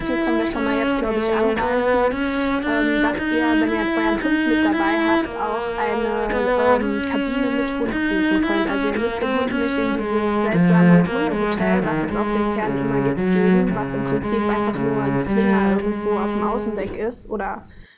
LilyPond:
\new Staff \with { instrumentName = "cello" } { \time 4/4 \tempo 4 = 114 e'4 cis'4 a4 b4 | cis'4 d'4 dis'4 e'4 | dis'4 e'4 ais2 | b4 cis'2 dis'4 |
e'8 cis'8 ais8 c'8 cis'4 gis4 | f4 ais8 gis8 fis8 dis8 gis4 | cis4 fis4 cis4 gis4 | cis4 g4 gis2 | }